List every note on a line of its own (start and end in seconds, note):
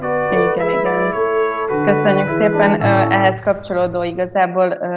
0.00 0.28 B3
0.00 0.58 F#4
0.00 1.14 B4
0.00 0.57 D5
0.31 0.58 A3
0.58 1.14 G#3
0.58 1.69 E4
0.58 0.85 E5
0.85 1.12 D5
1.12 1.70 A3
1.12 2.25 A4
1.12 1.68 C#5
1.68 2.26 D3
1.68 2.24 F#4
1.68 2.79 B4
2.26 2.80 E3
2.26 2.52 E4
2.26 2.80 G#4
2.52 2.79 D4
2.79 3.36 A2
2.79 3.34 C#4
2.79 3.35 E4
2.79 3.34 A4